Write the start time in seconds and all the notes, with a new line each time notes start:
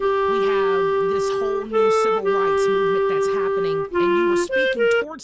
0.00 G4
1.70 A4
2.22 G4
3.91 F4
4.49 C5
4.76 A#4